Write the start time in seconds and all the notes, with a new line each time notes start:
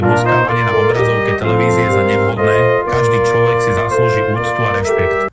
0.00 A#2 D4 F4 A#4
0.24 D#4 C5
0.47 A#3 F4 A#4 D5
0.71 A3
0.94 G3 G4 D#5
1.42 F3 C4 A4 F5
1.88 G3 A#4
2.36 A3 F4 C5 D#5
2.83 A#3 A#4 D5
3.89 A3 C5
4.35 A#3 A#4 D5
4.83 A3 G4 E5
5.06 G3